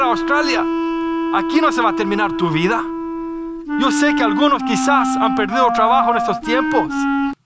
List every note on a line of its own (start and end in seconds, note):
0.00 3.66 E4
3.66 4.57 D4
4.57 5.48 C4
5.48 6.40 A#3
6.41 6.87 D#4
6.87 7.33 C#4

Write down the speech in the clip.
a Australia, aquí no se va a terminar tu vida. Yo sé que algunos quizás han perdido trabajo en estos tiempos.